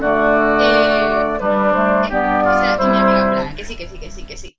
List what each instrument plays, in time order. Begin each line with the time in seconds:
0.00 bassoon D3, clarinet A3, oboe F#4, flute D5
1.39 bassoon G3, clarinet G3, oboe D4, flute B4
1.71 clarinet A3, flute C5
2.09 bassoon G2, clarinet B3, oboe G4, flute D5
2.44 oboe F4
2.75 bassoon C3, clarinet G3, oboe E4, flute C5